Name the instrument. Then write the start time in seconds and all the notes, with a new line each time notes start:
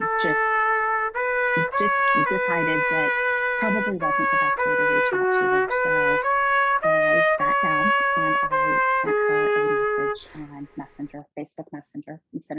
trumpet
0.00 A4
1.14 B4
1.72 C#5
2.25 B4
4.00 C#5
4.57 B4
5.12 F#4
5.69 B4
6.23 C#5
6.82 D#5
7.38 C#5
8.51 C5
9.06 G#4